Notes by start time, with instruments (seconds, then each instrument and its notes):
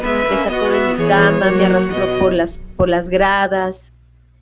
0.00 cello G#3, viola B3, violin B4 E5
0.25 cello A#3, viola C#4
0.47 viola B3, cello B3, violin F#4 D#5
0.72 violin E5
0.97 cello E3, violin G#4 C#5
1.41 cello F#3, viola A#3, violin F#4
1.89 cello B2, viola F#3, violin D#5